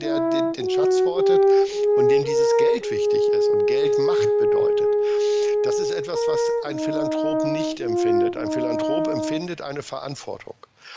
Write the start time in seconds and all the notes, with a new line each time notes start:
0.00 E4
0.58 F#4
1.12 G4
1.68 G#4
2.24 A#4
2.80 G#4
6.12 A#4
6.66 D#4
7.79 F4
8.34 D#4